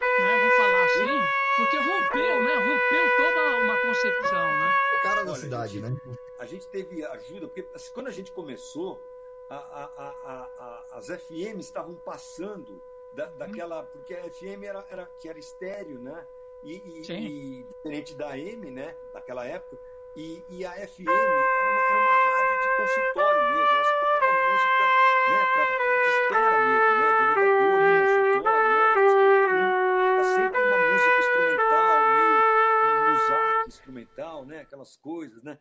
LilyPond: \new Staff \with { instrumentName = "trumpet" } { \time 4/4 \tempo 4 = 57 b'4 cis''4 b'2 | cis''4 b'2.~ | b'1~ | b'1~ |
b'1 | c''2 d''4 c''4~ | c''8 b'8 a'4 g'4 a'8 g'8 | fis'4 b'4 a'2 | }